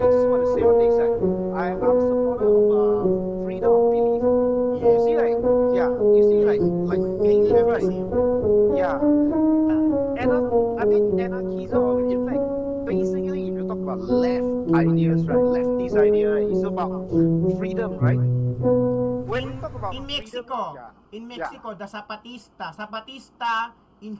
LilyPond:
\new Staff \with { instrumentName = "tuba" } { \time 4/4 \tempo 4 = 100 b4 ais4 fis4 b4 | gis4 fis4 ais4 b4 | ais4 b4 gis4 f8 fis8 | gis8 ais8 fis8 b8 gis8 cis'8 d'8 dis'8~ |
dis'8 cis'8 b8 ais8 gis8 fis4 b8~ | b8 cis'4 fis2 b8~ | b8 e4 b4 gis4 fis8~ | fis8 e8 fis4 b,4 b4 | }